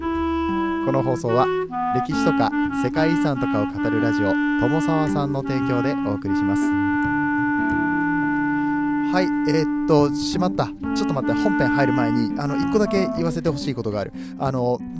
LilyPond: \new Staff \with { instrumentName = "clarinet" } { \time 4/4 \tempo 4 = 145 e'2. fis'4 | b4 cis'4 d'8 cis'8 d'4 | cis'4 d'2.~ | d'4 cis'2 d'4~ |
d'1~ | d'1~ | d'2 cis'4 d'4~ | d'2 cis'4 a4 | }